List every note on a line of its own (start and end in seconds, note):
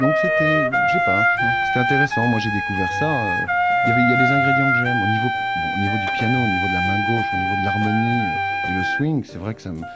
0.00 0.70 D#5
0.71 1.37 F5
1.37 2.07 G5
2.10 3.47 G#5
3.47 4.84 F5
4.84 9.03 G5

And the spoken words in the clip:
Donc c'était, je sais pas, c'était intéressant. Moi, j'ai découvert ça. euh, il y, avait, il y a les ingrédients que j'aime. Au niveau, bon, au niveau du piano, au niveau de la main gauche, au niveau de l'harmonie euh, et le swing, c'est vrai que ça me...